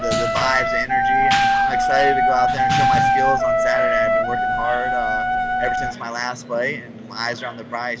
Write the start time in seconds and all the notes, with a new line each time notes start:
0.00 E5
0.88 G5
1.69 F#5
2.56 G5
3.39 E5
4.23 F#5